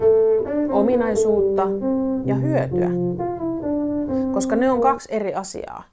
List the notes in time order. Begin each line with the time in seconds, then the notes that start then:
0.00 A3
0.45 D4
0.68 C4
0.91 B3
1.14 A3
1.36 G3
1.80 C4
2.24 C3
2.71 F3
3.18 F4
3.38 E4
3.62 D4
4.08 C4
4.73 A#3